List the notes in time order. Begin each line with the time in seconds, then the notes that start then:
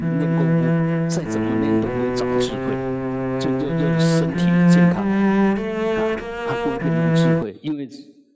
0.00 E3
1.25 A2
1.86 B2
2.49 C3
3.67 E3
4.34 F3
4.95 G3
5.56 A3
6.18 A#3
6.80 E3